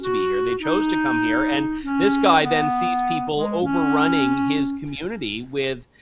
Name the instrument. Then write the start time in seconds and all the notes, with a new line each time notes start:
clarinet
0.00 F#4
0.59 D#4
1.82 C#4
2.40 B3
3.33 G#3
3.62 C#4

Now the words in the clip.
to be here. They chose to come here. And this guy then sees people overrunning his community with